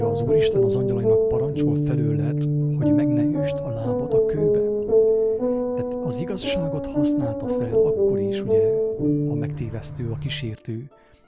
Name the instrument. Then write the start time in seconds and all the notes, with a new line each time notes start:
tuba
0.00 A#3
0.26 A3
0.52 G3
1.02 A3
1.53 D3
2.81 D4
3.34 C#4
3.84 B3
4.09 A3
4.35 G#3
4.88 A3
5.38 B3
6.43 C#4
6.93 D4
7.19 C#4
7.44 B3
7.71 A3
7.96 G3
8.47 A3
8.99 D3